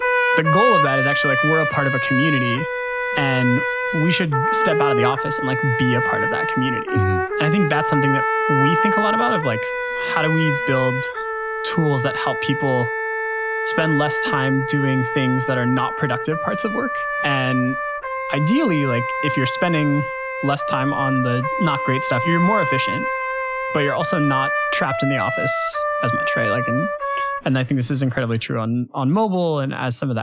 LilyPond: \new Staff \with { instrumentName = "trumpet" } { \time 4/4 \tempo 4 = 70 b'8 cis''8 d''4 cis''4 b'4~ | b'4 a'8 gis'8 a'2 | fis'8 gis'8 a'2 b'4~ | b'4 a'2.~ |
a'2. d''4~ | d''4 c''2. | d''4 c''2. | d''4 e''4 d''4. cis''8 | }